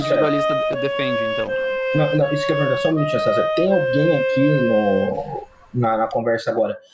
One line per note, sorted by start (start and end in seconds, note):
0.00 0.73 D#5
0.73 1.46 C#5
1.46 2.20 C5
2.20 2.93 C#5
2.95 3.68 D#5
3.68 5.14 C5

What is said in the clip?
individualista de- defende, então? Não, não, isso que é verdade. Só um minutinho, César. Tem alguém aqui no, na, na conversa agora